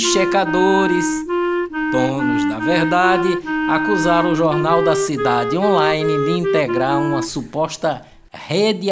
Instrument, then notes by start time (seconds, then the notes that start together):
clarinet
0.00 F4
0.40 D#4
1.25 F4
1.69 D#4
2.15 D4
2.55 D#4
2.98 F4
3.42 D#4
4.48 F4
4.66 G4
5.14 G#4
5.58 G4
5.96 G#4
6.40 G4
6.65 F4
6.85 E4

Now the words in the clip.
checadores Donos da verdade acusaram o Jornal da Cidade Online de integrar uma suposta rede